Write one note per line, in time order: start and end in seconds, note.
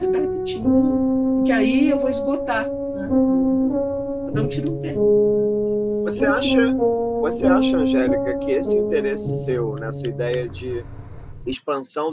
0.00 0.62 F#4
0.64 1.85 C4
1.85 3.09 C#4
3.10 3.69 C4
3.69 4.31 C#4
4.34 4.94 C#3
4.94 6.17 G#3
6.19 6.48 C#4
6.48 6.78 C4
6.78 7.40 A#3
7.42 8.04 C4
8.06 8.65 C#4
8.65 9.25 G#3
9.25 10.49 C#3